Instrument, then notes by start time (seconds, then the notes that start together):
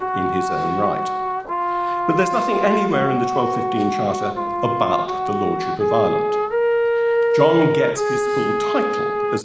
trombone
0.00 F#4
1.48 F4
2.91 F#4
4.35 F4
5.07 F#4
5.79 G#4
6.50 A#4
7.96 G#4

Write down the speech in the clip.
in his own right. But there's nothing anywhere in the 1215 Charter about the Lordship of Ireland. John gets his full title as